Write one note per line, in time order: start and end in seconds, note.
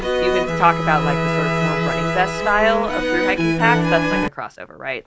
0.00 0.47 B3
0.00 0.48 F#4
0.00 3.61 B4
0.00 0.46 D#5
0.46 2.39 E3
0.46 2.88 G#4
0.46 2.86 E5
2.40 2.87 G#3
2.87 3.35 B3
2.87 3.36 D#4
2.87 3.36 F#5
3.36 4.09 E3
3.36 3.58 E4
3.36 3.59 G#5
3.58 4.28 D4
3.58 3.83 A4
3.58 3.83 F#5
3.83 4.28 B4
3.83 4.28 G#5
4.10 4.22 F#3
4.22 4.28 G#3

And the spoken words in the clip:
you can talk about like the sort of more running vest style of through hiking packs. That's like a crossover, right?